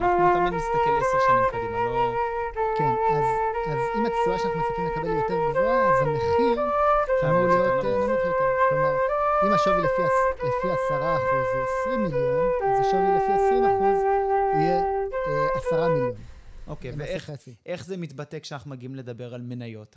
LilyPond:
\new Staff \with { instrumentName = "flute" } { \time 4/4 \tempo 4 = 119 f'4 ais'4 c''4 ais'4~ | ais'4 a'2 ais'4~ | ais'2 a'8 ais'8 c''4 | ais'4 d''4 c''4. b'8 |
c''2 d''4. c''8~ | c''8 b'8 c''2. | b'4 g'2.~ | g'2 c''4 b'4 | }